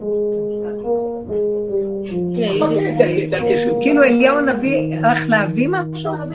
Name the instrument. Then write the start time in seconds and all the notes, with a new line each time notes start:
tuba
0.00 G#3
0.83 A#3
1.28 G#3
1.69 G3
2.10 F3
2.51 D#3
3.38 A#3
4.64 D#3